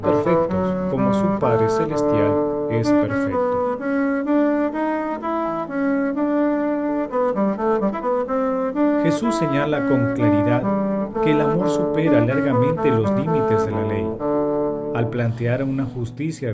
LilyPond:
\new Staff \with { instrumentName = "bassoon" } { \time 4/4 \tempo 4 = 127 d8 e8 fis4 g4 a4 | d2 d'8 cis'8 b4 | cis'4 d'4 dis'4 e'4 | cis'4 d'2 b8 g8 |
a8 g16 e'16 b8 c'4 d'4 e'8~ | e'8 cis'4 d'4 g4 a8~ | a8 d4 d'8 cis'8 b8 a8 g8 | a4 a,4 d2 | }